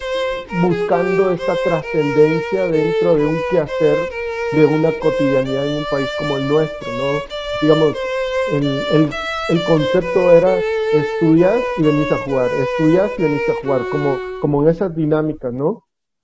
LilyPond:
\new Staff \with { instrumentName = "violin" } { \time 4/4 \tempo 4 = 132 c''4 ais'8 gis'8 g'4 c''4 | ais'2 a'4 b'4 | c''4 ais'2 c''4 | d''2. cis''4 |
d''4. c''4. d''4 | e''4 d''8 c''8 b'4 a'4~ | a'4 b'4 cis''4 b'4~ | b'4 ais'4 fis'2 | }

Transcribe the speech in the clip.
buscando esta trascendencia dentro de un quehacer de una cotidianidad en un país como el nuestro, ¿no? Digamos, el, el, el concepto era estudias y venís a jugar, estudias y venís a jugar, como, como en esas dinámicas, ¿no?